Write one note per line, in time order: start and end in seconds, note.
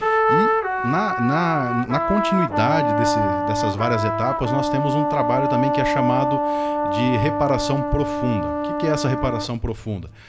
0.00 0.62 A4
0.62 1.89 F#4
1.90 2.51 E4
2.51 3.77 D4
3.78 4.42 E4
4.43 9.48 D4